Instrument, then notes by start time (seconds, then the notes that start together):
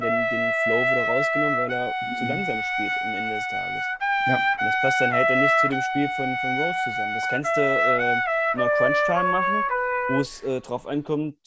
trumpet
0.00 E5
1.69 F#5
3.99 G5
4.57 F#5
5.12 E5
5.71 F#5
7.43 E5
7.99 F#5
8.26 E5
8.57 D5
9.14 C#5
9.69 B4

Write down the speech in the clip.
den, den Flow wieder rausgenommen, weil er Mhm. zu langsam spielt am Ende des Tages. ja, Und das passt dann halt dann nicht zu dem Spiel von, von Rose zusammen. Das kannst du äh, in einer Crunch-Time machen, wo es äh, drauf ankommt,